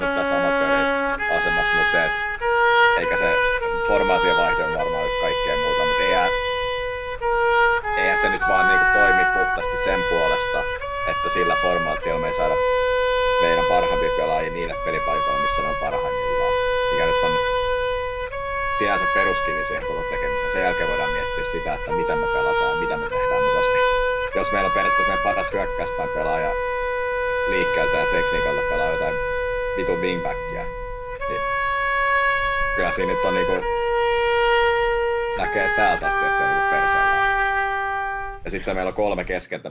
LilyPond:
\new Staff \with { instrumentName = "oboe" } { \time 4/4 \tempo 4 = 50 cis'4 gis'4 ais'8 b'8 ais'4 | b'2 ais'8 gis'8 fis'4 | b'4 cis''4 b'2~ | b'16 cis''4 b'2 cis''8.~ |
cis''8 b'4.~ b'16 ais'4 b'8.~ | b'16 cis''4 b'2~ b'8.~ | b'2 cis''4. b'8 | ais'4. gis'8 g'2 | }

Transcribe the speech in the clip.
nyt tässä amatööriasemassa, mutta se, että eikä se formaatien vaihdo varmaan nyt kaikkea muuta, mutta eihän, eihän se nyt vaan niinku toimi puhtaasti sen puolesta, että sillä formaatilla me ei saada meidän parhaimpia pelaajia niille pelipaikoille, missä ne on parhaimmillaan, mikä nyt on sinänsä peruskivi siihen koko tekemiseen. Sen jälkeen voidaan miettiä sitä, että mitä me pelataan ja mitä me tehdään, mutta jos, me, jos meillä on periaatteessa meidän paras hyökkäyspäin pelaaja liikkeeltä ja tekniikalta pelaa jotain vitun wingbackia, niin kyllä siinä nyt on niinku, näkee täältä asti, että se on niinku perseellään. Ja sitten meillä on kolme keskeltä